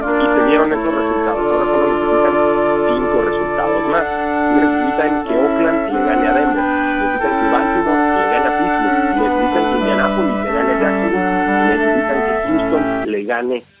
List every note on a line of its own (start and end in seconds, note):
0.00 0.67 A#3
0.00 0.68 D4
0.00 0.34 F4
0.00 0.65 D5
0.38 0.67 G4
0.67 1.32 A3
0.67 1.33 E4
0.67 6.54 A4
0.67 1.33 C#5
1.33 3.95 D3
1.33 3.61 F4
1.33 3.93 D5
3.61 3.93 E4
3.93 5.23 D4
3.93 5.24 D4
3.93 5.24 F#5
5.23 5.89 C#4
5.23 5.87 E4
5.23 5.89 E5
5.87 6.55 C4
5.87 7.18 D4
5.87 6.54 F#5
6.55 7.21 B3
6.55 7.19 B4
6.55 7.84 G5
7.19 7.83 C#4
7.19 7.85 E4
7.19 9.15 A4
7.83 8.81 D4
7.83 10.46 D4
7.83 9.79 F#5
8.82 9.15 C#4
9.15 9.48 B3
9.15 10.46 B4
9.49 9.79 A3
9.79 10.45 G3
9.79 11.10 E5
10.46 10.78 A3
10.46 11.11 C#4
10.46 12.72 A4
10.78 11.11 G3
11.10 11.45 F#3
11.10 12.08 D4
11.10 11.75 F#5
11.45 11.74 G3
11.74 12.39 A3
11.74 13.05 E5
12.08 12.40 B3
12.42 13.05 A2
12.42 13.05 C#4
12.72 13.05 G4